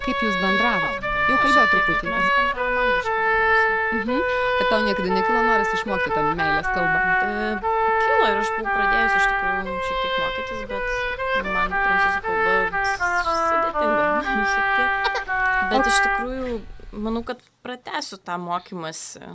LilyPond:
\new Staff \with { instrumentName = "oboe" } { \time 4/4 \tempo 4 = 118 cis''2 d''2 | cis''4 b'4 a'2 | b'2 a'4. b'8 | a'8 g'8 fis'2 a'4~ |
a'4 g'2 c''4~ | c''4 b'4 c''8 d''8 g'4 | a'4 g'8 f'8 e'4 d'4 | g'2 fis'4 g'4 | }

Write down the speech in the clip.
Kaip jūs bendravot? Jau kalbėjau šiek tiek, truputį. bet Mes bendravom angliškai daugiausiai. Mhm. Ar tau niekada nekilo noras išmokti tą meilės kalbą? E, kilo ir aš buvau pradėjus iš tikrųjų šiek tiek mokytis, bet man prancūzų kalba sudėtinga šiek tiek. Bet O- iš tikrųjų, manau, kad pratęsiu tą mokymąsi.